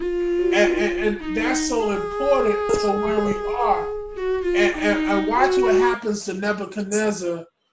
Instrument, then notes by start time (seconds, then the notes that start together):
viola
0.00 F4
1.20 D#4
1.79 G#4
4.17 F#4
4.43 F4
4.75 D#4
5.37 F#4